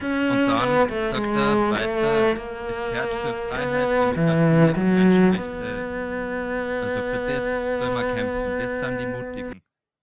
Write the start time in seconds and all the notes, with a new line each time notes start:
0.00 C#4
0.59 B3
0.89 A3
1.14 G#3
1.78 A3
2.36 A#3
3.56 B3
4.15 E3
4.75 F#3
5.36 B3